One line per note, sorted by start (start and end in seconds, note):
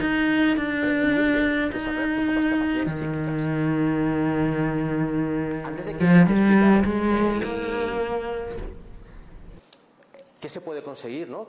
0.00 0.56 D#4
0.56 1.71 D4
1.72 2.86 D#4
2.86 6.00 D#3
6.00 6.26 F3
6.26 6.83 G3
6.84 7.41 G#3
7.43 8.57 A#3